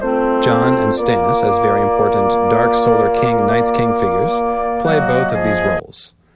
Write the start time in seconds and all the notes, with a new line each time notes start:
0.00 A3 C4 F4 C5
0.96 A#3 D5
4.83 F#3 F#4 D#5
5.33 F3 G#4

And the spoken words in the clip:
Jon and Stannis, as very important Dark Solar King Night's King figures, play both of these roles.